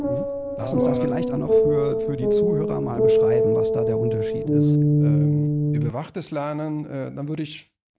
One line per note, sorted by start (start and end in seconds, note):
0.00 0.73 C#4
0.73 1.46 B3
1.46 2.21 A3
2.21 2.95 G#3
2.96 4.44 A3
4.44 5.90 D3